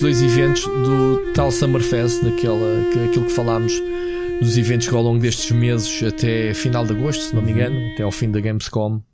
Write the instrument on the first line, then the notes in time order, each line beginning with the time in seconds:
viola
0.00 F4
0.61 G4
1.23 F4
5.38 D#4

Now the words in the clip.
dois eventos do tal Summerfest, daquela, que, aquilo que falámos dos eventos que ao longo destes meses até final de agosto, se não me engano, até ao fim da Gamescom,